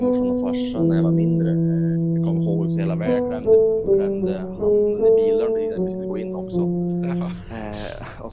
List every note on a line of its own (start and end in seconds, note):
0.00 0.75 B3
0.75 3.05 E3
3.05 3.43 B3
3.45 3.83 A3
3.85 4.20 G3
4.20 4.59 F#3
4.59 4.98 G#3
4.99 5.76 A3
5.76 6.52 F#3
6.52 7.29 F3